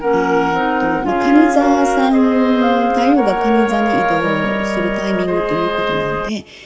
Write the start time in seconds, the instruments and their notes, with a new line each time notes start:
0.00 bassoon A#3, clarinet C#4, oboe A#4, flute F#5
0.52 bassoon C4, clarinet D#4
1.02 bassoon C#4, clarinet F4, oboe G#4, flute F5
1.56 clarinet F#4, oboe A#4
2.10 bassoon C4, clarinet G#4, oboe C5, flute D#5
2.62 flute F5
3.14 bassoon A#3, clarinet A#4, oboe C#5, flute F#5
3.67 bassoon G#3, flute F5
4.21 bassoon G3, flute D#5
5.26 bassoon G#3, clarinet G#4, oboe C5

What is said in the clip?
えーとまあ、蟹座さん太陽が蟹座に移動するタイミングということなんで